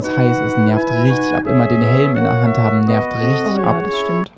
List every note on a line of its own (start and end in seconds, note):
0.00 0.71 D#4
0.00 0.71 F#4
0.00 1.41 B4
0.00 0.73 F#5
0.71 1.07 E4
0.71 1.08 E4
0.71 1.45 G#5
1.08 1.43 D#4
1.08 1.43 F#4
1.43 1.79 C#4
1.43 2.14 G#4
1.43 2.85 C#5
1.43 2.15 E5
1.81 2.16 B3
2.15 2.86 A#3
2.15 3.91 F#4
2.15 2.46 F#5
2.46 2.81 E5
2.85 3.20 B3
2.85 3.17 B4
2.85 3.57 D#5
3.17 3.54 C4
3.17 3.53 A4
3.54 4.24 C#4
3.54 4.24 G#4
3.54 4.24 C#5
3.91 4.24 E4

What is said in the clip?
es heiß ist, nervt richtig ab. Immer den Helm in der Hand haben, nervt richtig ab. Oh ja, ab. das stimmt.